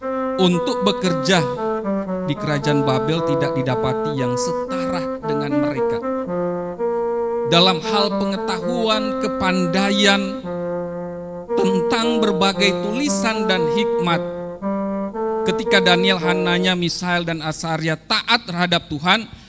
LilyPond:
\new Staff \with { instrumentName = "bassoon" } { \time 4/4 \tempo 4 = 115 c'4 b4 c'8 b8 a8 g8 | fis8 gis8 a4 e4 a4 | b4 c'4 a8 d'8 ais8 c'8 | f4 ais2 a8 g8 |
a8 f8 c'2. | f2 ais4 dis4 | f4 g8 a8 ais4 f4 | g4 a4 ais4 dis4 | }